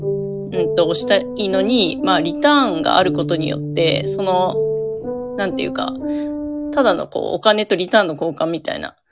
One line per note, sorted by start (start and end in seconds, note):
0.00 0.50 G3
0.52 0.99 A3
0.99 1.49 B3
1.50 1.98 C4
1.98 2.98 D4
3.01 4.00 D3
4.00 4.50 G3
4.51 5.01 A3
5.03 5.49 B3
5.49 5.99 C4
6.00 7.00 D4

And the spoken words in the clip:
うんと、したいのに、まあ、リターンがあることによって、その、なんていうか、ただのこう、お金とリターンの交換みたいな。